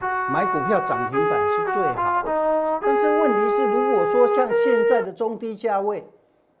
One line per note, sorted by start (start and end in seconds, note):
0.01 1.12 F#4
1.12 1.66 G#4
1.66 1.94 F#4
1.96 2.24 F4
2.26 2.81 D#4
2.81 4.49 G#4
4.49 5.05 A#4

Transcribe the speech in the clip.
买股票涨停板是最好啊。但是问题是，如果说像现在的中低价位，